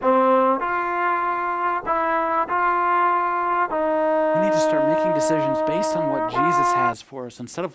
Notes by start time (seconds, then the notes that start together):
0.02 C4
0.60 F4
1.86 E4
2.49 F4
3.69 D#4
6.35 F4